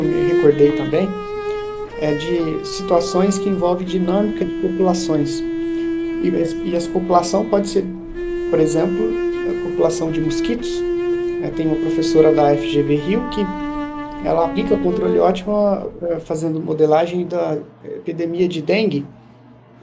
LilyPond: \new Staff \with { instrumentName = "viola" } { \time 4/4 \tempo 4 = 125 f'4 dis'4 gis'2 | ais'4 g'2. | e'1~ | e'1~ |
e'4 f'2.~ | f'4 e'4 f'2 | e'2. d'4~ | d'2 cis'4 a4 | }